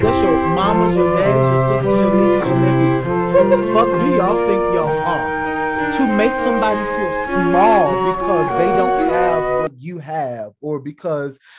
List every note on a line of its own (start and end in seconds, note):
0.00 0.60 C4
0.00 0.58 E4
0.00 0.63 G4
0.00 0.90 C5
0.60 1.21 F3
0.60 1.21 F4
0.60 0.93 A4
0.94 1.22 B4
0.94 1.22 D5
1.21 1.80 C3
1.21 2.10 G4
1.21 1.83 C5
1.21 1.82 E5
1.80 2.41 G3
1.80 2.42 B4
1.80 2.44 D5
2.10 2.41 F4
2.41 3.03 C3
2.41 3.02 E4
2.41 3.03 G4
2.41 4.24 C5
3.03 3.33 F3
3.03 4.85 F4
3.03 3.33 A4
3.33 3.61 G3
3.33 3.64 A#4
3.61 3.91 A3
3.61 4.25 C5
3.96 4.25 F3
4.24 4.84 A#3
4.24 6.06 A#4
4.24 4.84 D5
4.84 5.43 D#3
4.84 7.28 D#4
4.84 6.67 G5
5.43 5.74 D#4
5.78 6.07 D4
6.06 6.37 C4
6.06 7.28 C5
6.37 6.67 A#3
6.67 7.25 G#3
6.67 7.85 G#5
7.25 7.86 C#4
7.25 7.85 F4
7.25 9.05 C#5
7.85 8.48 F#3
7.85 8.15 F#4
7.85 8.15 A#5
8.20 8.50 F4
8.20 8.48 G#5
8.48 9.08 A#3
8.48 9.67 F#4
8.48 9.08 F#5
9.05 9.67 B3
9.05 9.66 B4
9.05 9.67 D#5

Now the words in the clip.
That's your mamas, your daddies, your sisters, your nieces, your nephews. Who the fuck do y'all think y'all are to make somebody feel small because they don't Mhm. have what you have, or because